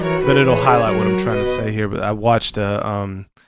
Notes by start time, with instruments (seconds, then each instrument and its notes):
0.00 cello E3, viola F#4, violin A#4 C#5
0.20 cello D#3, violin B4
0.43 cello E3, viola G#4, violin C#5
0.66 cello C#3
0.84 cello F#3, viola F#4, violin A#4
1.28 cello B2, violin B4 D#5